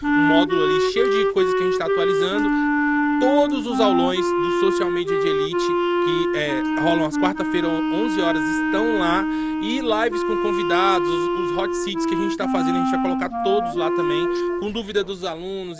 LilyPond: \new Staff \with { instrumentName = "clarinet" } { \time 4/4 \tempo 4 = 131 d'4 fis'4 g'4 fis'4 | g'4 d'2. | c'4 f'2 g'4 | f'2 dis'4. d'8 |
dis'1~ | dis'2 f'2~ | f'2 e'4 c'4~ | c'4 ais4 f'2 | }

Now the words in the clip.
um módulo ali cheio de coisas que a gente está atualizando. Todos os aulões do Social Media de Elite que é, rolam às quarta-feira, 11 horas, estão lá. E lives com convidados, os, os hot seats que a gente está fazendo, a gente vai colocar todos lá também, com dúvida dos alunos